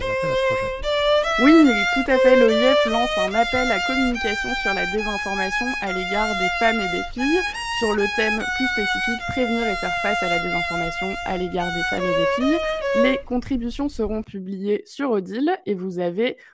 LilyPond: \new Staff \with { instrumentName = "violin" } { \time 4/4 \tempo 4 = 145 c''2 d''4 e''4 | f''4 c''4 d''4 dis''4 | f''2 g''2 | gis''2~ gis''16 f''4.~ f''16~ |
f''4~ f''16 gis''4 ais''4 gis''8.~ | gis''16 fis''2 f''4.~ f''16~ | f''1 | fis''4 cis''4 dis''4 cis''4 | }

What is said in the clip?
un appel à projet. Oui, tout à fait. L'OIF lance un appel à communication sur la désinformation à l'égard des femmes et des filles, sur le thème plus spécifique prévenir et faire face à la désinformation à l'égard des femmes et des filles. Les contributions seront publiées sur Odile et vous avez